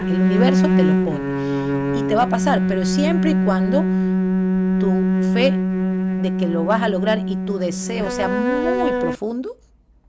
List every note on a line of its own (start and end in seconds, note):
0.00 1.11 F#3
1.11 2.20 C#3
2.20 8.03 F#3
8.04 9.15 B3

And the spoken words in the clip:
El universo te lo pone. Y te va a pasar, pero siempre y cuando tu fe de que lo vas a lograr y tu deseo sea muy profundo,